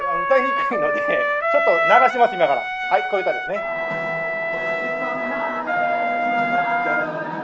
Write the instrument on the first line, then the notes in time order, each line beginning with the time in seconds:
trumpet
0.00 C#5
0.71 D5
1.41 E5
2.09 F#5
3.54 E5
5.66 F5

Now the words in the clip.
歌いにくいので、ちょっと流します、今から。はい、こういう歌ですね。